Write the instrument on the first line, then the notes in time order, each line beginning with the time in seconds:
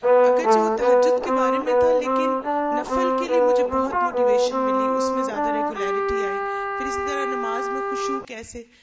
trombone
0.02 B3
0.43 A3
0.79 B3
1.26 C4
1.65 B3
2.03 C4
2.43 D4
2.88 C4
3.27 B3
3.68 C4
3.92 F4
4.12 B3
4.50 C4
5.33 D4
5.75 G4